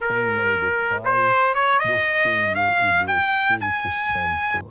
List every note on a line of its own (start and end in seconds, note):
0.00 1.03 A#4
1.04 1.54 C5
1.54 1.79 C#5
1.79 2.55 D#5
2.55 3.06 F5
3.07 3.58 G5
3.60 4.61 G#5